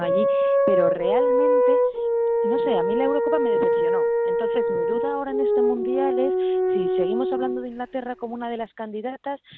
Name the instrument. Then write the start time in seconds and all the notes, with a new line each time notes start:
horn
0.00 C#5
0.98 B4
1.94 A#4
5.28 G#4
5.75 F#4